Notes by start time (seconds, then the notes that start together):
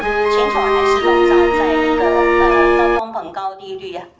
0.00 G#3 G#4 D#5 G#5
0.25 C6
0.52 G4
1.01 A#3 F4 A#5
1.52 D#4
2.00 F4 D5
2.50 G#5